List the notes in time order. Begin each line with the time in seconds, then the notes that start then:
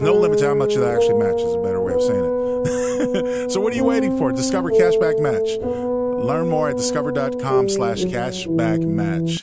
0.00 G#3
0.93 A#3
1.87 B3
3.77 C4
4.67 A3
5.62 B3
7.48 G3
7.98 F#3
8.45 E3